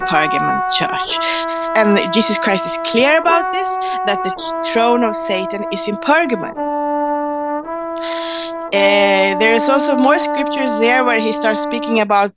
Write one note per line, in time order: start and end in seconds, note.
0.00 1.08 F#4
1.09 3.27 E4
3.29 4.37 F#4
4.37 6.55 E4
6.55 7.63 D4
7.63 8.72 E4
8.72 12.00 D4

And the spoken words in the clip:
Pergamon church, and Jesus Christ is clear about this that the throne of Satan is in Pergamon. Uh, there is also more scriptures there where he starts speaking about